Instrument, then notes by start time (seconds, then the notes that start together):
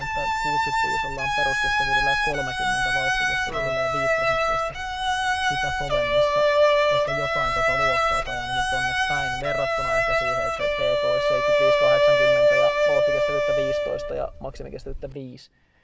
violin
0.00 A5
1.18 G#5
2.33 F#5
3.53 E5
4.74 F#5
5.89 D5
7.07 E5
8.25 F#5
9.43 E5
10.59 D5